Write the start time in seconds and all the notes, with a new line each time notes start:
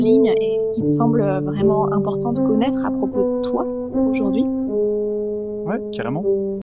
0.00 A3
0.79 D3
1.59 G3
2.34 C4
3.13 B3
3.93 C4
4.67 G#3
6.22 G3